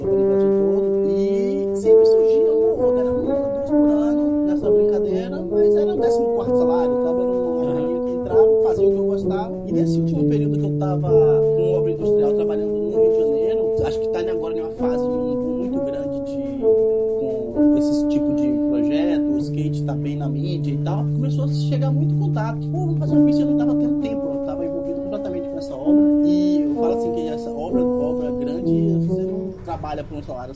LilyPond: \new Staff \with { instrumentName = "tuba" } { \time 4/4 \tempo 4 = 65 g2 a4 b8 cis'8 | d'4 gis8 fis8 gis8 ais8 b4~ | b4 a8 g8 fis8 e8 d4 | a4 gis4 a2 |
b4 cis'4 a4 d'4~ | d'4 d2.~ | d4 d'4 cis'2 | d'4 ais4 b4 e8 fis8 | }